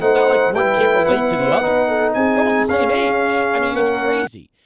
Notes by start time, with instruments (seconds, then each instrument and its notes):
0.00 tuba A3, trombone D#4, horn C5, trumpet F#5
0.53 tuba G3, trombone E4, horn B4, trumpet G5
0.76 tuba A3
1.05 tuba B3, trumpet F#5
1.37 horn C5
1.61 trombone D#4, horn B4
1.88 horn A4
2.13 tuba C4, horn G#4, trumpet G#5
2.68 tuba C#4, trombone C#4, trumpet F5
3.74 tuba A#3, horn A#4, trumpet F#5